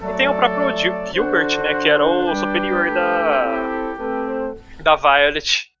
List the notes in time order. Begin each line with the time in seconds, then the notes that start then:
0.00 F#3 A3 A4 D5
1.13 D3 D4 F#4 C5
2.25 G3 G4 B4
2.85 A3
3.37 C4 E4 A4
3.97 A3 C4 B4
4.26 C5